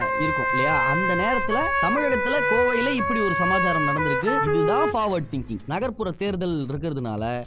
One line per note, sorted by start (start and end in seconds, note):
0.00 1.49 C5
1.49 1.96 C#5
1.96 2.96 B4
2.97 3.97 C#5
3.97 4.22 B4
4.25 4.46 A4
4.46 4.96 G#4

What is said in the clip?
இருக்கும் இல்லையா? அந்த நேரத்துல தமிழகத்துல கோவையில இப்படி ஒரு சமாச்சாரம் நடந்திருக்கு. இதுதான் ஃபார்வர்ட் திங்கிங் நகர்ப்புற தேர்தல் இருக்கிறதுனால